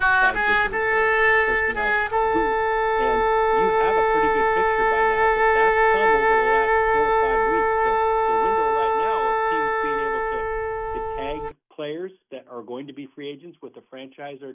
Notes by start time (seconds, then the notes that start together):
0.00 F#4
0.34 G#4
0.72 A4
1.74 G#4
2.11 A4